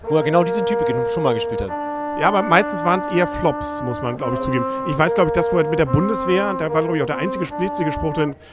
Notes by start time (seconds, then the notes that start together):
0.03 A#3
1.67 D4
4.18 C4
5.03 A#3
5.84 C4
6.66 A#3
7.08 C4
7.48 D4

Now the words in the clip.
Wo er genau diesen Typ schon mal gespielt hat. Ja, aber meistens waren es eher Flops, muss man, glaube ich, zugeben. Ich weiß, glaube ich, das vorher mit der Bundeswehr, da war, glaube ich, auch der einzige witzige Spruch drin,